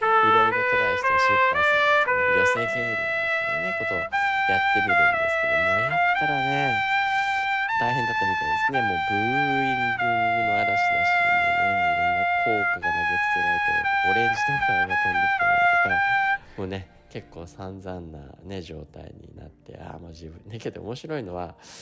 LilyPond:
\new Staff \with { instrumentName = "trumpet" } { \time 4/4 \tempo 4 = 117 a'4 b'4 c''4 d''4 | b'4 e''2. | g''4. f''8 e''4. f''8 | g''2. a''4~ |
a''4 g''2~ g''8 f''8~ | f''1~ | f''4 gis''2 g''4 | gis''8 g''8 gis''8 g''8 f''4 g''4 | }